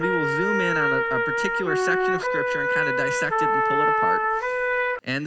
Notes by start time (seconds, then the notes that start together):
0.00 A#4
1.65 F#4
2.22 B4
3.30 A4
4.41 B4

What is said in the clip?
we will zoom in on a, a particular section of scripture and kind of dissect it and pull it apart. And